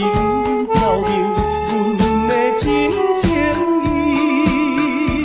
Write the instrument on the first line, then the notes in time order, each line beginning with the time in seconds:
saxophone
0.00 G#4
0.66 A4
0.98 G#4
1.97 A4
2.63 G#4
2.92 F#4
3.24 E4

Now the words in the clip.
毋表明阮的真情意。